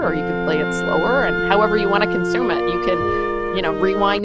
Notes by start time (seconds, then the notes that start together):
0.00 F3 C4 A4 F5
1.21 F4
2.39 A#3 A#4 D5
2.98 G#3
3.61 G3 D#4 D#5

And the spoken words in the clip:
or you can play it slower and however you want to consume it. You can, you know, rewind